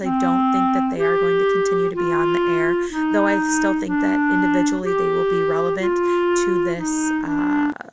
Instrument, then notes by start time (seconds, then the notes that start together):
clarinet
0.00 C4
0.96 G4
1.93 F4
2.89 D#4
3.85 D4
4.82 G4
5.79 F4
6.76 D#4
7.24 D4